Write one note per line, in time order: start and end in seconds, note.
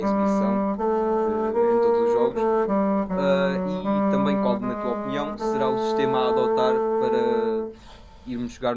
0.00 0.77 G3
0.77 1.53 A3
1.53 2.30 A#3
2.34 2.67 A3
2.67 3.05 G3
3.08 3.83 F#3
3.83 4.59 G3
4.60 5.37 G#3
5.38 7.69 A3